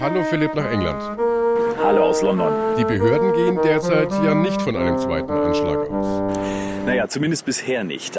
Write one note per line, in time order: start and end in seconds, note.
0.00 0.56 D#4
0.59 1.17 G#3
1.17 1.75 A#3
1.76 2.34 D#3
2.36 2.94 A3
2.98 3.54 A#3
3.54 3.81 D#3
3.81 4.09 F3
4.09 4.68 G3
4.73 5.26 C3
5.26 5.85 D3
5.88 7.05 G2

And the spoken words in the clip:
Hallo Philipp nach England. Hallo aus London. Die Behörden gehen derzeit ja nicht von einem zweiten Anschlag aus. Naja, zumindest bisher nicht.